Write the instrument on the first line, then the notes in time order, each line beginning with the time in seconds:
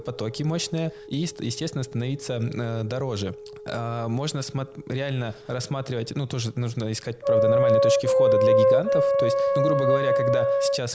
horn
0.00 G#4
7.22 C#5
8.03 C5
8.84 C#5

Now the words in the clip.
потоки мощные и, естественно, становиться э, дороже. Можно реально рассматривать, ну, тоже нужно искать, правда, нормальные точки входа для гигантов. То есть, ну, грубо говоря, когда сейчас